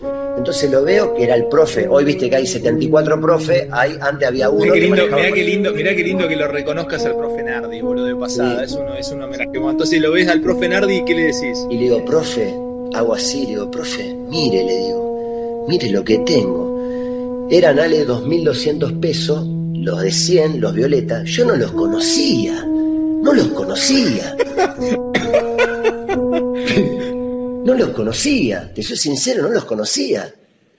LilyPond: \new Staff \with { instrumentName = "tuba" } { \time 4/4 \tempo 4 = 69 cis'4 ais4 fis4 dis4 | cis4 gis2 cis'4 | ais4 b4 cis'4 dis'4 | b1~ |
b8 ais2 b4.~ | b4. e2~ e8~ | e4 e'4 dis'4 cis'4~ | cis'8 b8 ais4 b2 | }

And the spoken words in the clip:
Entonces lo veo que era el profe. Hoy viste que hay 74 profe, hay, antes había uno. Mirá qué lindo, mirá qué lindo, mirá qué lindo que lo reconozcas al profe Nardi, boludo, de pasada. Es, uno, es un homenaje. Entonces lo ves al profe Nardi y ¿qué le decís? Y le digo, profe, hago así, le digo, profe, mire, le digo, mire lo que tengo. Eran ale 2.200 pesos, los de 100, los violetas. Yo no los conocía, no los conocía. No los conocía, te soy sincero, no los conocía.